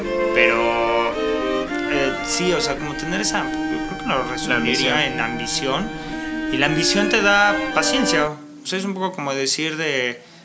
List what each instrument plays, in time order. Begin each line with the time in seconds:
0.00 cello A3, viola F4, violin C5
0.57 cello A#3, violin D5
0.85 violin A#4
1.11 cello C4, viola D#4, violin A4 D#5
1.40 violin G4
1.67 viola D4, cello D4, violin F4 F5
2.21 cello A#3, violin A#4
2.77 cello D#4, viola D#4, violin G5
3.88 cello D#3
6.10 cello D#4
6.61 cello D4, viola F4, violin G#5
7.17 cello D#4, viola D#4, violin G5
7.45 violin C5
7.69 cello B3, viola D4, violin D5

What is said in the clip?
Pero eh, sí, o sea, como tener esa, yo creo que lo resumiría en ambición. Y la ambición te da paciencia. O sea, es un poco como decir de,